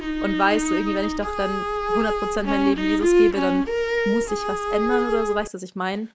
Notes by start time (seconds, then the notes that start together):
0.00 D#4
1.23 G#4
2.44 C#4
2.77 D#4
3.02 F4
3.34 C#4
3.67 A#4
4.27 G#4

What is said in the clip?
und weiß, so irgendwie, wenn ich doch dann 100% mein Leben Jesus gebe, dann muss sich was ändern oder so, weißt du, was ich meine?